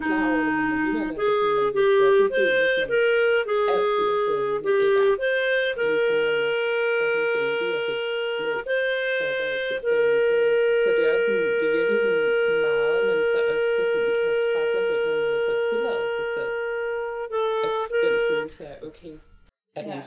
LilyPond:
\new Staff \with { instrumentName = "clarinet" } { \time 4/4 \tempo 4 = 104 dis'2 gis'4 g'4 | c''4 ais'4 gis'2 | g'4 c''4 ais'2~ | ais'2. c''4~ |
c''4 ais'2.~ | ais'1~ | ais'1~ | ais'2 a'4 ais'4 | }